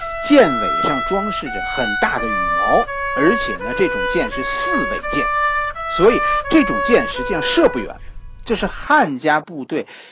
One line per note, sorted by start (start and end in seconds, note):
0.00 1.43 E5
1.44 2.16 F#5
2.17 2.86 D5
2.86 3.58 C#5
3.59 4.30 B4
4.30 5.02 C#5
5.02 5.73 D5
5.74 6.07 E5
6.07 6.43 D5
6.43 7.14 C#5
7.14 7.85 B4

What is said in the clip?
剑尾上装饰着很大的羽毛，而且呢，这种剑是四尾剑，所以这种剑实际上射不远。这是汉家部队